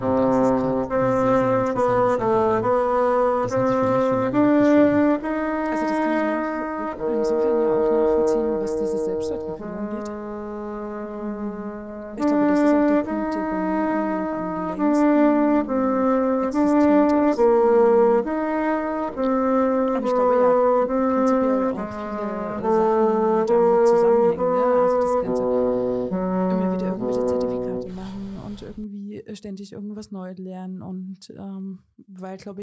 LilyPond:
\new Staff \with { instrumentName = "bassoon" } { \time 4/4 \tempo 4 = 69 c4 c'4 b8 a8 b4 | c'4 d'4 dis'2 | dis2. gis4~ | gis2 d'4 dis'4~ |
dis'4 d'4 c'4 d'4 | ais4 dis'4 c'4 b4 | c'4 gis4 a4 ais4 | b4 b,4 fis4 b,4 | }